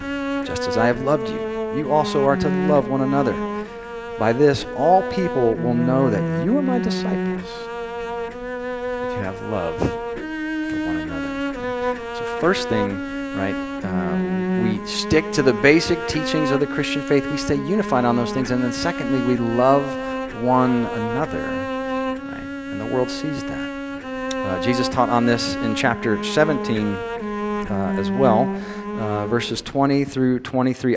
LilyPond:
\new Staff \with { instrumentName = "cello" } { \time 4/4 \tempo 4 = 65 cis'8 b8 a4 gis8 fis8 gis4 | ais4 b4 e4 fis4 | ais4 b4 ais4 dis'4 | cis'8 b8 ais8 b8 cis'4 fis4 |
gis4 ais8 c'8 cis'4 gis4 | cis'4 c'4 ais4 c'4 | cis'2 c'4 cis'4 | gis4 ais8 gis8 g4 gis4 | }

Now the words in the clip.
Just as I have loved you, you also are to love one another. By this, all people will know that you are my disciples if you have love for one another. Right? So, first thing, right, uh, we stick to the basic teachings of the Christian faith. We stay unified on those things. And then, secondly, we love one another, right? And the world sees that. Uh, Jesus taught on this in chapter 17 uh, as well, uh, verses 20 through 23.